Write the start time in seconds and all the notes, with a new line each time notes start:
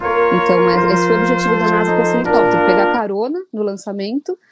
0.00 A#3 F4 A#4 C#5
0.75 F3 C5
1.46 A4
1.86 D#4
2.22 A#3 D4 F4 A#4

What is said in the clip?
Então, é, esse foi o objetivo da NASA com esse helicóptero: Sim. pegar carona no lançamento